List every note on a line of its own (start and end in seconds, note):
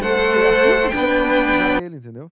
0.00 0.91 A3
0.00 0.92 A4
0.00 0.93 C5
0.00 0.88 F#5
0.88 1.80 B3
0.88 1.80 D4
0.88 1.79 G5
0.95 1.80 B4